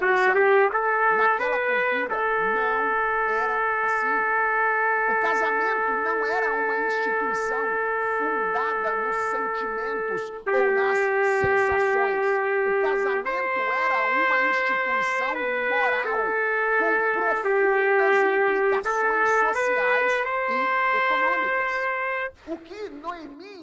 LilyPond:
\new Staff \with { instrumentName = "trumpet" } { \time 4/4 \tempo 4 = 86 fis'8 g'8 a'4 b'4 a'4~ | a'1~ | a'1~ | a'2. g'4~ |
g'2. c''4~ | c''2 b'4 a'4~ | a'4 g'2 a'4 | b'4 c''2. | }